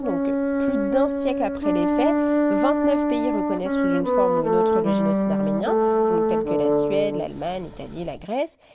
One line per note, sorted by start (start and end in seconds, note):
0.00 1.60 C#4
1.60 3.60 D4
3.63 4.03 C#4
4.03 4.43 B3
4.43 4.83 A3
4.83 5.63 G3
5.64 6.43 A3
6.43 7.23 D3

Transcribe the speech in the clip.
Donc plus d'un siècle après les faits, 29 pays reconnaissent sous une forme ou une autre le génocide arménien, donc tels que la Suède, l'Allemagne, l'Italie, la Grèce,